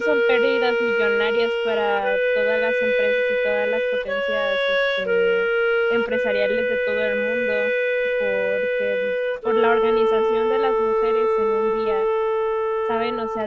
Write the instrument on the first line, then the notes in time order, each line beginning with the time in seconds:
clarinet
0.00 A#4
2.02 B4
4.07 C#5
5.06 A#4
6.08 B4
9.42 A4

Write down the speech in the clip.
son pérdidas millonarias para todas las empresas y todas las potencias este, empresariales de todo el mundo, porque por la organización de las mujeres en un día ¿saben? O sea,